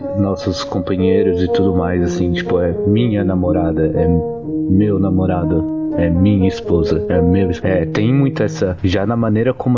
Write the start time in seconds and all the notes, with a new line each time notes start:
0.00 C#4
0.98 A3
1.46 A#3
1.96 F3
2.45 A#3
2.72 G#3
2.95 F#3
3.16 F3
3.44 D#3
3.93 A#3
4.44 D#3
5.41 D#4
5.92 D4
6.14 C4
6.40 A#3
6.63 G#3
7.11 A#3
7.63 D#3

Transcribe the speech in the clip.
nossos companheiros e tudo mais, assim, tipo, é minha namorada, é meu namorado, é minha esposa, é meu. É, tem muito essa. Já na maneira como